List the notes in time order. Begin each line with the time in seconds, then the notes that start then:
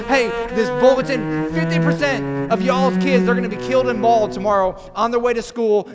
0.00 A#3
0.49 B3
1.01 D#3
1.50 E3
1.99 C#3
2.49 F#3
3.49 B2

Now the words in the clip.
hey, this bulletin 50% of y'all's kids, they're going to be killed and mauled tomorrow on their way to school,